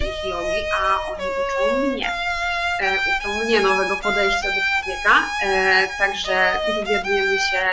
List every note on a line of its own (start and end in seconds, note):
0.00 1.18 D#5
1.18 1.99 C#5
2.02 2.81 F5
2.81 3.20 G5
3.20 4.00 G#5
4.02 4.42 F5
4.42 4.82 G5
4.82 6.23 G#5
6.24 6.84 D#5
6.85 7.03 F5
7.03 7.64 G5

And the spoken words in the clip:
ich jogi, a oni uczą mnie e, uczą mnie nowego podejścia do człowieka. Także dowiadujemy się,